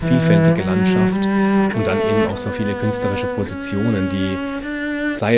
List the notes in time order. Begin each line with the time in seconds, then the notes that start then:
0.01 E3
0.57 F#3
1.13 G3
1.73 A3
2.30 B3
3.48 C#4
4.62 D4